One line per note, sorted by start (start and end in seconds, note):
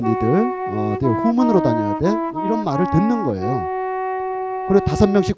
0.01 0.99 F#4
0.99 1.32 E4
1.35 2.00 D#4
2.00 2.32 E4
2.32 2.65 D#4
2.66 3.32 C#4
3.36 5.31 F#4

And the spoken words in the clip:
니들 어, 네, 후문으로 다녀야 돼 이런 말을 듣는 거예요. 그리고 다섯 명씩